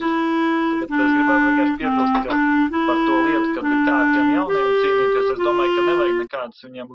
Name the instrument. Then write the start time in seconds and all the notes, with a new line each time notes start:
clarinet
0.00 E4
0.88 D4
1.80 C4
2.27 D4
2.69 E4
3.59 D4
4.45 G4
5.36 F4